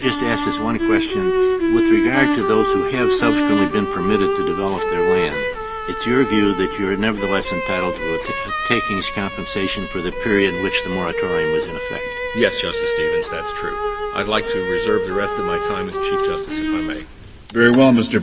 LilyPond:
\new Staff \with { instrumentName = "viola" } { \time 4/4 \tempo 4 = 113 d'4. e'8 fis'4 e'4 | d'8 g'4 fis'8 d'4 g'4~ | g'4 a'4 b'8 a'4.~ | a'4. b'8 c''4 b'8 cis''8 |
dis''4 cis''2 b'4~ | b'4 ais'4 b'2 | ais'4 gis'2 ais'4~ | ais'8 gis'4. g'4 dis'4 | }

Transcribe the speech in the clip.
I just ask this one question with regard to those who have subsequently been permitted to develop their land? It's your view that you're nevertheless entitled to a, t- a takings compensation for the period in which the moratorium was in effect. Yes, Justice Stevens, that's true. I'd like to reserve the rest of my time as Chief Justice, if I may. Very well, Mr.